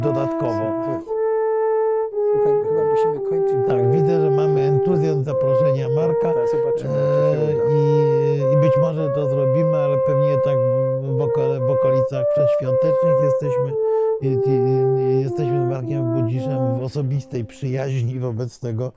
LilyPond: \new Staff \with { instrumentName = "horn" } { \time 4/4 \tempo 4 = 114 e'2 a'2 | gis'4 a'4 g'2~ | g'2 c''4 ais'4~ | ais'4 c''4 ais'2 |
c''4 cis''8 c''2~ c''8~ | c''4 ais'4 c''4 d''4 | c''4. b'8 a'4 g'4~ | g'4 f'4 e'4 c'4 | }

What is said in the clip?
dodatkowo. Słuchaj, chyba musimy kończyć. Tak, widzę, że mamy entuzjazm zaproszenia Marka. Tak, zobaczymy, czy się uda. I, I być może to zrobimy, ale pewnie tak w, okole, w okolicach przedświątecznych jesteśmy, jesteśmy z Markiem Budziszem w osobistej przyjaźni wobec tego.